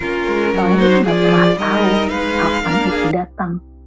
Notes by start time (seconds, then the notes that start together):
0.00 A#3 C#4 F4 A#4
0.27 G#3
0.53 F#3 F#4
0.77 D#4 C5
1.02 F3 F4 G#4 D5
1.56 G3 D#4 A#4 D#5
2.08 G#3 B4 F5
2.62 A#3 D4 A#4
2.89 G#4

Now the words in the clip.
Soalnya kita nggak pernah tahu kapan itu datang.